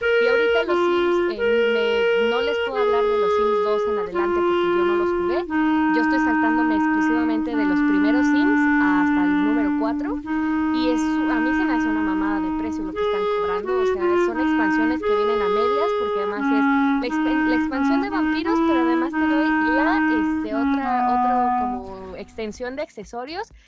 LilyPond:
\new Staff \with { instrumentName = "clarinet" } { \time 4/4 \tempo 4 = 88 ais'4 f'4 ais'2 | gis'2 f'2 | dis'2. d'4~ | d'2. dis'4~ |
dis'2. gis'4 | fis'8 f'8 dis'4 gis'2 | cis'4 dis'4 cis'8 dis'8 e'4 | dis'2 cis'8 b4. | }